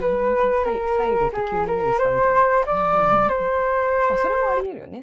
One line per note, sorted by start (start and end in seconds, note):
0.00 0.64 B4
0.64 1.31 A#4
1.32 1.66 G#4
1.67 1.98 A#4
1.98 2.65 C5
2.65 3.28 D5
3.28 4.62 C5